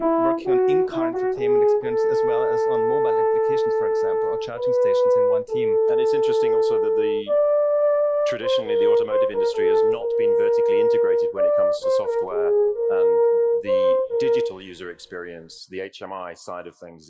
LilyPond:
\new Staff \with { instrumentName = "horn" } { \time 4/4 \tempo 4 = 132 e'4 fis'4 e'8 fis'8 gis'4 | a'1~ | a'2 b'2 | a'1 |
d''2~ d''8 c''8 ais'4 | c''8 ais'8 a'4 ais'2~ | ais'4 d''4 c''8 ais'8 gis'4 | ais'2 c''4 ais'4 | }